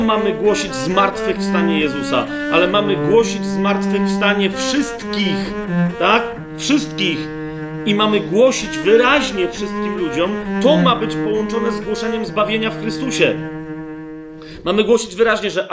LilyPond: \new Staff \with { instrumentName = "cello" } { \time 4/4 \tempo 4 = 132 a4 d'8 c'8 b8 a8 g4 | cis'4 d'4 d4 g4~ | g2 c'8 ais8 gis8 g8 | gis8 f8 ais4 dis2~ |
dis2. dis'8 d'8 | c'8 ais8 gis4 ais8 gis8 g8 f8 | dis4 gis4 ais4 dis4~ | dis1 | }